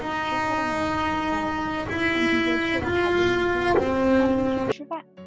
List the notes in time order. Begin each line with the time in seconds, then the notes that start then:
0.00 D#4
1.88 E4
2.83 F4
3.77 C4